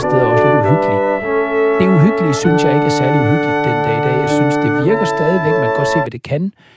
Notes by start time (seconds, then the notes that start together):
0.00 B3 D4 F#4 D5
0.31 A3
0.60 G3 B4 E5
1.20 A3 C#4 A4
2.43 D3 D4 F#5
4.28 D4
4.85 C#4 E4 A5
5.44 A3 C#5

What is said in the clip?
steder også lidt uhyggeligt. Det uhyggelige synes jeg ikke er særlig uhyggeligt den dag i dag. Jeg synes, det virker stadigvæk. Man kan godt se, hvad det kan,